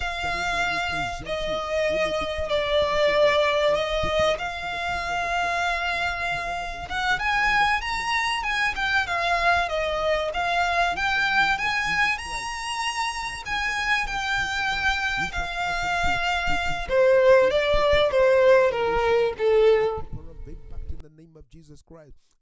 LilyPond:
\new Staff \with { instrumentName = "violin" } { \time 4/4 \tempo 4 = 96 f''2 dis''2 | d''2 dis''4 f''4~ | f''2. fis''8 gis''8~ | gis''8 ais''4 gis''8 g''8 f''4 dis''8~ |
dis''8 f''4 g''4 gis''4 ais''8~ | ais''4. gis''4 g''4.~ | g''8 f''2~ f''8 c''4 | d''4 c''4 ais'4 a'4 | }